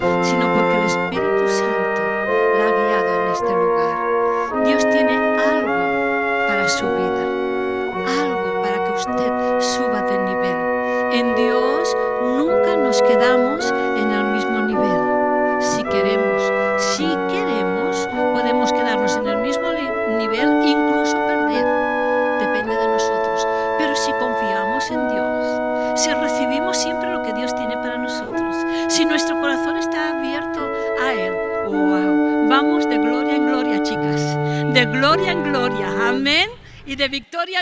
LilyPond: <<
  \new Staff \with { instrumentName = "trumpet" } { \time 4/4 \tempo 4 = 53 f''4 dis''2 cis''4 | dis''4 f''4 fis''2 | dis''2. e''4 | fis''4 d''4 e''4 fis''4~ |
fis''4 e''4 fis''4 gis''4 | a''2 fis''2~ | fis''4 gis''2 e''4 | fis''2. b'4 | }
  \new Staff \with { instrumentName = "horn" } { \time 4/4 a'4 ais'4 c''4 ais'4 | gis'2 fis'4 ais'4 | b'1 | fis'2 b'4 ais'4 |
b'4. a'4. b'4 | cis''2 b'2~ | b'2. a'4~ | a'2. g'4 | }
  \new Staff \with { instrumentName = "trombone" } { \time 4/4 c'4 g'4 f'2 | dis'4 cis'2 fis'4~ | fis'2. b4 | cis'4 d'4 g'4 cis'4 |
d'4 e'4 d'2 | e'2 dis'2~ | dis'4 e'2. | d'1 | }
  \new Staff \with { instrumentName = "tuba" } { \time 4/4 f4 g4 a4 ais4 | c'4 cis'4 ais4 fis4 | b2 a4 gis4 | ais4 b4 g4 fis4 |
b4 cis'4 d'4 b4 | a2 b2~ | b4 e'2 cis'4 | d'2 d4 g4 | }
>>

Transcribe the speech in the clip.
sino porque el Espíritu Santo la ha guiado en este lugar. Dios tiene algo para su vida, algo para que usted suba de nivel. En Dios nunca nos quedamos en el mismo nivel. Si queremos, si queremos, podemos quedarnos en el mismo nivel, incluso perder depende de nosotros. Pero si confiamos en Dios, si recibimos siempre lo que Dios tiene para nosotros, si nuestro corazón está abierto a Él, wow, vamos de gloria en gloria, chicas, de gloria en gloria, amén, y de victoria